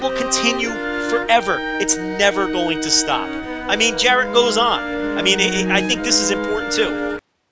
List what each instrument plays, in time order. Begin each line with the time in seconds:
0.00 cello C4 G4, horn C5, oboe D#5
0.63 cello D4 F4, horn A#4, oboe F5
1.24 cello D#4, oboe G5
1.87 oboe F#5
3.12 cello C#4
3.44 cello B3, horn B4
3.74 cello A#3
4.07 cello G#3, oboe F5
4.67 cello A#3 D4, horn A#4
5.02 cello G#3
5.29 cello F#3 D#4, oboe F#5
5.64 oboe G#5
5.96 cello G#3, horn B4, oboe F5
6.56 cello A#3 D4, horn A#4
6.88 horn G#4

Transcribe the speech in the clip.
will continue forever. It's never going to stop. I mean, Jarrett goes on. I mean, I think this is important too.